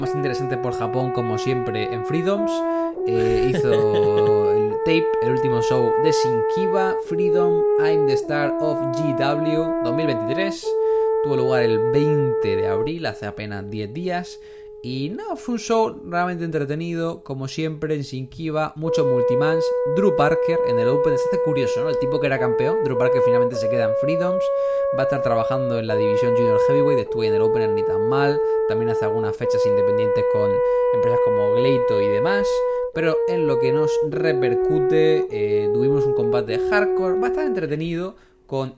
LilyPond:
\new Staff \with { instrumentName = "horn" } { \time 4/4 \tempo 4 = 51 fis'2 e'8 fis'8 gis'4 | a'2 gis'4 e'4~ | e'4 a'2 gis'4~ | gis'1 |
b'2. a'8 b'8 | cis''2 b'4 a'4~ | a'4 b'2. | ais'4 fis'4 gis'4 fis'4 | }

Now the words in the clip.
más interesantes por Japón, como siempre, en Freedoms. eh, hizo el tape, el último show de Shinkiba, Freedom, I'm the Star of GW 2023. Tuvo lugar el 20 de abril, hace apenas 10 días. Y no, fue un show realmente entretenido, como siempre en Shinkiba, mucho multimans. Drew Parker en el Open, hace curioso, ¿no? El tipo que era campeón, Drew Parker finalmente se queda en Freedoms, va a estar trabajando en la división Junior Heavyweight, estuvo en el Open ni tan mal, también hace algunas fechas independientes con empresas como Gleito y demás. Pero en lo que nos repercute, eh, tuvimos un combate hardcore, bastante entretenido, con